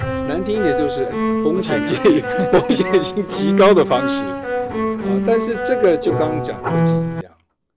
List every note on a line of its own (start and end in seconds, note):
0.00 0.55 C4
0.55 1.11 B3
1.11 1.67 A3
1.68 1.95 D4
1.95 2.21 C4
2.21 2.77 B3
2.77 3.32 F#3
3.35 3.90 G3
3.92 4.43 C#4
4.43 4.70 B3
4.72 5.00 A3
5.01 5.29 G3
5.29 5.53 A3
5.53 6.08 B3
6.10 6.65 B2
6.68 7.21 E3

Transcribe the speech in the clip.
难听一点就是哎，风险风险性极高的方式啊。但是这个就刚刚讲科技一样